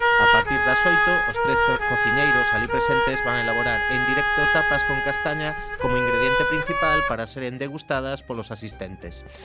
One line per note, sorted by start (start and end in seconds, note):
0.00 0.44 A#4
0.45 1.34 G#4
1.34 1.79 A#4
1.79 2.68 G#4
2.68 3.11 A#4
3.11 5.78 G#4
5.79 6.66 B4
6.66 7.10 C#5